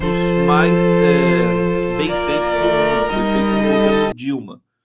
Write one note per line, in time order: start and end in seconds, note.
0.00 2.06 F3
0.00 3.10 F4
0.00 2.08 A4
0.00 2.07 C5
2.07 2.55 A#3
2.07 3.62 A#4
2.07 3.09 D5
2.55 3.06 A3
3.09 4.12 G3
3.09 4.12 D#4
3.09 4.12 D#5
3.62 4.12 A4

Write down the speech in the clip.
dos mais é, bem feitos do mundo. Foi feito no governo Dilma,